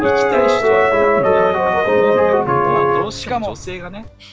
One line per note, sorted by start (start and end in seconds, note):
0.00 0.32 C#4
0.00 0.62 G#4
0.00 0.30 C#5
0.00 0.32 F#5
0.30 0.60 B3
0.30 0.61 C5
0.30 1.23 E5
0.60 0.91 A3
0.60 0.92 F#4
0.60 1.56 C#5
0.91 1.22 G#3
0.91 1.22 E4
1.23 1.85 F#3
1.23 1.53 A4
1.23 2.45 D#5
1.53 1.84 F#4
1.53 1.71 C5
1.73 1.84 A#4
1.84 2.46 G#3
1.84 2.16 D#4
1.84 2.45 C5
2.16 2.32 G#4
2.32 2.46 F#4
2.46 3.07 C#3
2.46 3.08 F4
2.46 3.08 G#4
2.46 3.07 C#5